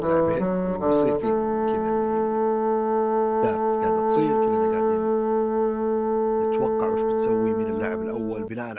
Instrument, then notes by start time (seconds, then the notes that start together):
bassoon
0.00 E3
0.38 F#3
0.79 D3
1.20 A3